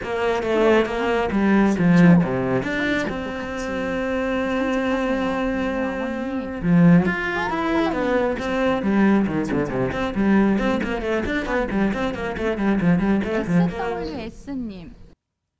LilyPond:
\new Staff \with { instrumentName = "cello" } { \time 4/4 \tempo 4 = 136 ais4 a4 ais4 g4 | f4 c4 d'4 c'4~ | c'1~ | c'2. f4 |
f'4 e'4 b4 c'4 | g4 dis8 d8 c8 c'8 g4 | c'8 ais8 a8 d'8 b8 g8 c'8 ais8 | a8 g8 f8 g8 a8 f8 ais4 | }